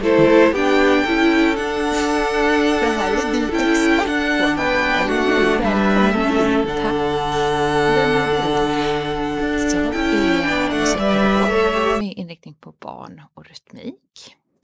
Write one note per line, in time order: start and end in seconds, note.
0.00 0.51 A3
0.00 0.54 E4
0.00 0.52 A4
0.00 0.54 C5
0.51 1.03 B3
0.51 1.07 D4
0.51 1.03 G4
0.51 1.56 G5
1.03 1.58 C#4
1.03 1.55 E4
1.03 4.55 A4
1.55 3.51 D4
1.55 3.52 D4
1.55 3.51 F#5
3.51 4.04 C#4
3.51 4.03 E4
3.51 4.05 G5
4.03 6.12 D4
4.03 4.56 D4
4.03 4.56 F#5
4.56 5.08 B3
4.56 5.07 B4
4.56 5.08 G5
5.07 5.62 A3
5.07 5.59 F#4
5.07 5.60 F#5
5.63 6.14 G3
5.63 6.12 B4
5.63 6.65 E5
6.12 6.63 A3
6.12 6.66 C#4
6.12 10.43 A4
6.63 9.37 D3
6.63 9.93 D4
6.63 9.91 F#5
9.40 9.92 D4
9.91 10.46 C#4
9.91 10.43 E4
9.91 10.69 G5
10.43 10.71 B3
10.43 10.95 D4
10.43 11.48 D5
10.70 10.97 A3
10.70 10.96 F#5
10.97 11.48 G3
10.97 11.49 B4
10.97 12.01 E5
11.48 12.00 A3
11.48 11.74 A4
11.48 12.00 C#5
11.74 12.00 G4